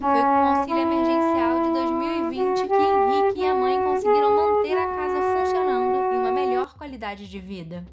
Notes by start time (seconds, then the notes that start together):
0.00 C#4
0.66 E4
2.33 F#4
2.66 G4
3.34 F#4
4.01 G#4
4.65 F#4